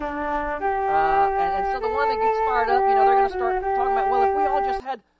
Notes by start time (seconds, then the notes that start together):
0.00 D4
0.60 G4
1.80 A4
2.68 G4
3.29 F#4
3.61 G4